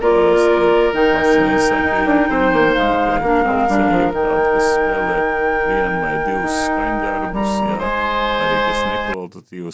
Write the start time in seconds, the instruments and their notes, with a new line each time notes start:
0.00 bassoon A#3, clarinet F4, oboe A#4, flute D5
0.92 bassoon D#3, clarinet D#4, flute G5
1.81 bassoon D#4
2.05 bassoon D4
2.29 bassoon C4, oboe C5
2.53 bassoon A#3
2.74 bassoon G#3, flute F5
3.20 bassoon A#3, clarinet D4, oboe A#4
3.44 bassoon G#3, clarinet C4
3.68 bassoon G3, clarinet D4
3.91 bassoon F3
4.12 bassoon D#3, clarinet D#4, flute G5
6.42 bassoon D#4
7.32 bassoon G3, flute A#5
7.78 bassoon G#3, oboe C5, flute G#5